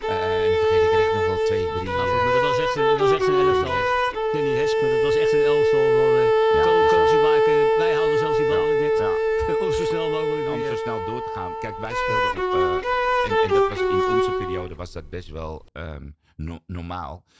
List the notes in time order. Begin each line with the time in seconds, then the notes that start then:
0.01 A4
1.86 B4
2.76 A4
2.99 G4
3.20 F#4
3.67 B4
4.14 A4
11.90 B4
12.36 F#4
12.83 B4
13.29 A4
13.49 G4
13.76 F#4